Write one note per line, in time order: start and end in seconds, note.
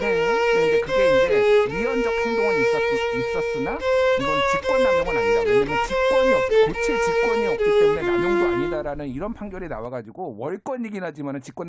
0.00 0.84 A#4
0.87 1.29 C5
1.29 1.69 G#4
1.69 3.79 A#4
3.80 4.19 C5
4.19 4.61 C#5
4.63 5.05 C5
5.05 5.45 A#4
5.45 5.66 G#4
5.67 5.88 A#4
5.88 6.49 C5
6.49 6.70 A4
6.73 7.57 A#4
7.58 7.99 G#4
8.00 8.84 F4